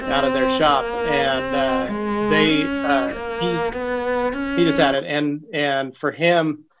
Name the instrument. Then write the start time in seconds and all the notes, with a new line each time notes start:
cello
0.00 C4
0.64 A#3
1.25 C4
1.88 G#3
2.48 C#4
3.11 A#3
3.73 B3
4.33 C#4